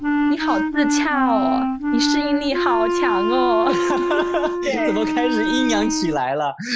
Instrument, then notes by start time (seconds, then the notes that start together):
clarinet
0.00 D4
0.36 D#4
0.70 D4
1.08 C4
1.79 D4
2.51 F4
4.73 D#4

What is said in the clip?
你好自洽哦，你适应力好强哦。你 怎么开始阴阳起来了？